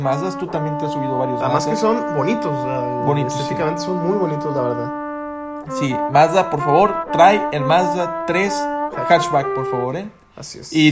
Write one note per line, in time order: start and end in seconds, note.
0.00 0.47 C#4
0.51 5.67 D4
5.67 5.89 C4
5.89 6.12 D4
6.12 6.58 E4
6.58 6.82 F4
6.83 7.06 E4
7.07 7.54 D4
7.55 7.76 C4
7.76 7.98 D4
7.98 8.45 E4
8.45 8.92 D4
8.94 9.16 E4
9.16 9.39 F4
9.41 9.88 G4